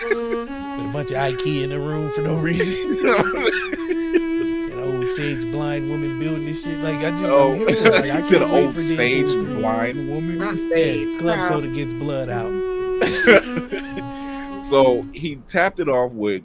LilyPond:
\new Staff \with { instrumentName = "viola" } { \time 4/4 \tempo 4 = 127 ais4 cis'4 fis'2 | gis'4 fis'2. | e'2 fis'4 e'4~ | e'2 d'2 |
a4 d'4. e'8 fis'4 | b4 e'2.~ | e'2 fis'2 | e'8 b8 cis'2. | }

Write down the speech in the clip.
with a bunch of IKEA in the room for no reason. An old sage blind woman building this shit. Like I just oh, I'm here for it. Like I can't wait old for sage Deadpool 3. blind woman. Not Yeah, club Wow. soda gets blood out. so he tapped it off with